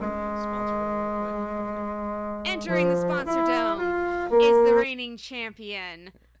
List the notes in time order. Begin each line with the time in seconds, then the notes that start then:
0.00 G#3
2.67 F3
3.25 E4
3.77 F4
4.30 A#3